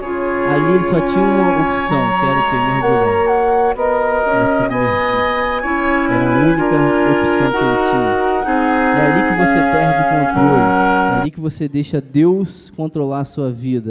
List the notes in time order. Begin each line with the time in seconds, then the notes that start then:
0.00 C#3 F4 G#4 C#5
0.94 C#4 C#5 G#5
1.88 F#3 F#4 A#5
2.34 G#3
2.80 A#3 F#5
3.06 A#5
3.26 F#5
3.74 B3 A#4 D#5
4.25 C#4
4.68 B3 D#5 G#5
5.61 C#4 E4 C#5
6.10 B4
6.55 D4 F4 A#4
7.51 D#4 F#4 F#5
8.42 C4 D#4 G#4
9.36 C#4 F5
10.30 F#3 A#4 F#5